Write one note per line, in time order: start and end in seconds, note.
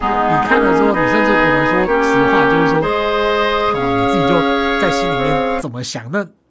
0.00 0.48 G#3
0.00 0.48 B3
0.00 0.94 D#4
0.00 0.93 G#4
0.48 0.92 A#3
0.48 0.93 C#4
0.92 1.86 B3
0.92 1.86 D#4
0.92 1.87 G#4
0.92 1.83 D#5
1.83 2.79 A#3
1.83 2.80 C#4
1.83 2.81 G4
1.83 2.77 C#5
2.80 3.76 G#3
2.80 5.61 G#4
2.80 3.74 C5
2.80 3.75 D#5
3.74 5.16 C#4
3.74 5.61 C#5
3.74 5.62 F5
5.17 5.62 C4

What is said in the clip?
对，你看了之后，你甚至我们说实话，就是说，好吧，你自己就在心里面怎么想，那